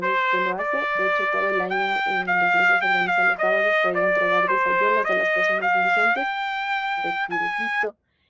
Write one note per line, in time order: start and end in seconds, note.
0.01 0.57 C5
0.58 1.69 D5
1.69 2.25 G5
2.27 2.81 F5
2.81 3.07 G5
3.07 3.35 F5
3.38 3.94 D#5
3.94 4.48 D5
4.48 5.04 C5
5.04 5.60 D#5
5.61 6.16 F5
6.16 7.28 G5
7.29 7.86 G#5